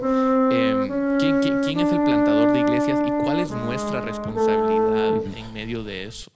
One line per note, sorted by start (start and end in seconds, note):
0.00 0.87 C4
0.87 1.74 C#4
1.74 3.47 D4
3.49 4.34 G#3
4.34 5.21 A3